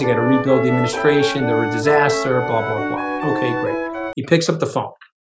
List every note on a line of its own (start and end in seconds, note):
0.00 0.46 B3
0.00 0.45 D4
0.00 0.47 G#4
0.00 0.46 D5
0.45 0.70 A3
0.45 0.67 C#4
0.45 2.99 A4
0.45 0.92 E5
0.67 0.93 B3
0.67 0.90 D4
0.92 1.15 C#4
0.92 1.17 E4
0.92 1.37 G5
1.15 1.38 A3
1.15 1.40 C#4
1.37 1.85 D4
1.37 1.83 D4
1.37 1.82 F#5
1.83 2.32 A3
1.83 2.06 E4
1.83 2.28 E5
2.09 2.31 C#4
2.28 2.54 B3
2.28 2.54 D4
2.28 2.97 F#5
2.54 2.75 C#4
2.54 2.76 E4
2.75 3.21 D4
2.75 3.67 F#4
2.97 3.22 B4
2.97 3.20 G#5
3.20 3.66 D#4
3.20 3.45 C5
3.20 3.66 A5
3.45 3.90 B4
3.66 4.11 E4
3.66 4.12 E4
3.66 3.88 G#5
3.92 4.13 C#5
3.92 4.13 F#5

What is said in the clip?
I got to rebuild the administration. They're a disaster, blah, blah, blah. Okay, great. He picks up the phone.